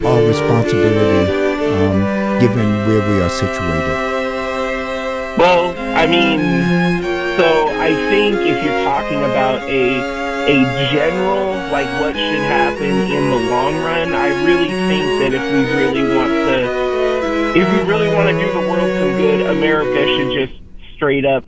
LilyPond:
<<
  \new Staff \with { instrumentName = "violin" } { \time 4/4 \tempo 4 = 94 d''1 | e''1~ | e''4 f''4 gis''4 g''4 | gis''4 f''4 dis''4 f''4~ |
f''2 fis''4 gis''4 | ais''2 gis''4 ais''4 | fis''4 e''4 dis''4 e''4 | dis''8 cis''2~ cis''8 b'4 | }
  \new Staff \with { instrumentName = "violin" } { \time 4/4 a'8 ais'8 a'4 g'8 a'8 b'4 | c''1~ | c''2. cis''4 | gis'4. ais'8 c''4 cis''4~ |
cis''2. b'4 | ais'8 b'8 cis''2. | ais'4 gis'8 ais'8 b'4. ais'8 | b'2 ais'4 fis'4 | }
  \new Staff \with { instrumentName = "viola" } { \time 4/4 f'8 g'8 f'8 e'8 d'4 g'4~ | g'1~ | g'4 c'4 f'2 | dis'4 f'8 fis'8 gis'2~ |
gis'2 cis'4 dis'8 f'8 | fis'2 f'4 fis'4 | cis'8 dis'8 e'4 fis'4 e'8 fis'8 | gis'4 fis'4. e'8 dis'4 | }
  \new Staff \with { instrumentName = "cello" } { \time 4/4 d4 d'8 c'8 b8 a8 g4 | c'1~ | c'4 gis8 g8 f4 ais4 | c'4 cis'4 gis4 cis'4~ |
cis'4 b4 ais4 gis4 | fis8 gis8 ais8 b8 cis'4 fis8 gis8 | ais8 b8 cis'4 b8 a8 gis8 fis8 | e4 fis2 b,4 | }
>>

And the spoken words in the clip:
our responsibility um, given where we are situated? Well, I mean, so I think if you're talking about a a general like what should happen in the long run, I really think that if we really want to if we really want to do the world some good, America should just straight up